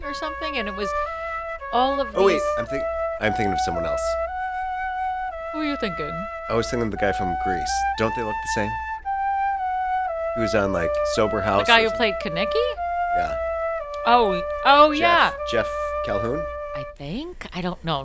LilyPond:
\new Staff \with { instrumentName = "flute" } { \time 4/4 \tempo 4 = 113 cis''4. d''8 e''4 cis''4 | d''4 e''4 fis''4 e''4 | fis''2 e''2~ | e''4 fis''4. g''8 a''4~ |
a''4 g''4 fis''4 e''4 | d''4 e''2 d''4 | f''4 e''4 d''2 | cis''4 d''2. | }